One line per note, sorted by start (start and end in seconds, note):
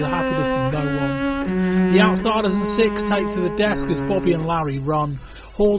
0.00 0.73 C4
0.74 1.45 C#4
1.45 2.19 F#3
2.20 3.65 G#3
3.65 4.38 C#3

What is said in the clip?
the happiness of no one. The Outsiders and Syxx take to the desk as Bobby and Larry run. Hall